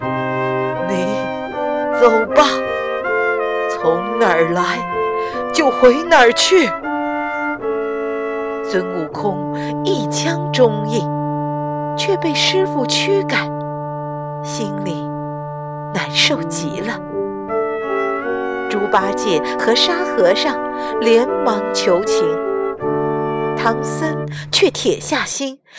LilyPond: <<
  \new Staff \with { instrumentName = "trumpet" } { \time 4/4 \tempo 4 = 79 c''4 g''4. f''8 dis''4 | f''8 dis''8 d''4 c''4 d''4 | e''4 f''4 e''2 | fis''1~ |
fis''1~ | fis''2. e''4 | fis''4 d''2. | e''2 d''2 | }
  \new Staff \with { instrumentName = "horn" } { \time 4/4 g'4 c''4 d''4 c''4~ | c''4 ais'4 a'2~ | a'1~ | a'1~ |
a'1~ | a'2.~ a'8 g'8 | fis'1 | b'4 a'8 g'8 fis'2 | }
  \new Staff \with { instrumentName = "trombone" } { \time 4/4 dis'2 d'4 g'4 | f'1 | e'4 d'4 cis'2 | d'1~ |
d'1~ | d'2.~ d'8 cis'8~ | cis'4 d'2.~ | d'4 cis'4 a2 | }
  \new Staff \with { instrumentName = "tuba" } { \time 4/4 c4 c'4 b4 c'8 ais8 | a4 ais4 f8 a8 b4 | cis'4 d'4 a2 | d1~ |
d1~ | d4. e8 fis8 g8 a4 | ais4 b2~ b8 a8 | g4 a4 d2 | }
>>